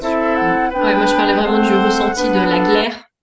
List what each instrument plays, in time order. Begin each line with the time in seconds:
0.00 bassoon C4, clarinet E4, oboe A4, flute E5
0.35 flute F#5
0.69 bassoon B3, clarinet D4, oboe B4, flute G5
1.42 bassoon A3, clarinet C4, oboe C5, flute F#5
2.15 bassoon B3, clarinet D4, oboe B4
2.49 oboe A4